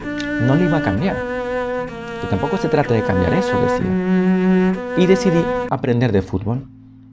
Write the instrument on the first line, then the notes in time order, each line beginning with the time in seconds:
cello
0.03 D4
0.97 B3
1.88 A#3
2.85 B3
3.81 F#3
4.74 B3